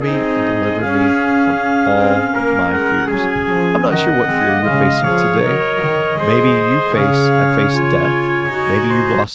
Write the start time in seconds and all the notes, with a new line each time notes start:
0.00 C4 D#4 G#4 D#5
0.80 C#4 F5
1.96 C4
2.33 A#3 A#4
2.70 G#3 F#5
3.06 F#3 G#4 G#5
3.49 F3
3.89 D#3 D#5 F#5
4.25 G#3 C4
4.46 A#3
4.61 C#3 G#3 F5
5.02 F3 G#4 C#5
5.41 F#3 A#4 D#5
5.81 D#3
6.15 G#3 G#4 C5
6.93 C#3 C#5 F5
7.73 F4 G#5
8.48 D#4 F#4
8.89 C5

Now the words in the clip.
me and delivered me from all my fears. I'm not sure what fear you're facing today. Maybe you face have faced death. Maybe you lost